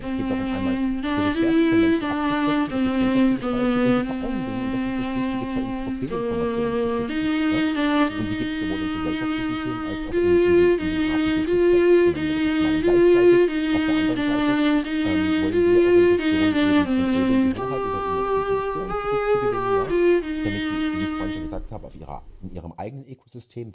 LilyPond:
\new Staff \with { instrumentName = "viola" } { \time 4/4 \tempo 4 = 89 c'4. d'8 e'4 d'4 | c'4 b4 c'2~ | c'4 ais4. dis'4 d'8 | dis'2. f'4 |
dis'4 f'4 dis'4 f'4 | dis'4 d'4 dis'4 f'4 | dis'8 d'8 c'4 g'2 | gis'4 g'8 f'8 dis'2 | }